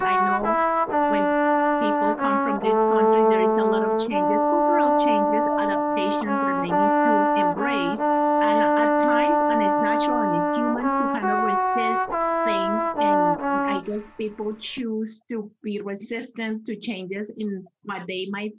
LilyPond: \new Staff \with { instrumentName = "trombone" } { \time 4/4 \tempo 4 = 139 fis'4 e'4 d'2~ | d'4 cis'4 a2~ | a4. d'2~ d'8~ | d'2~ d'8 cis'4 d'8~ |
d'4. cis'4 d'4.~ | d'1~ | d'4 cis'4 fis'2 | e'2 d'4 cis'4 | }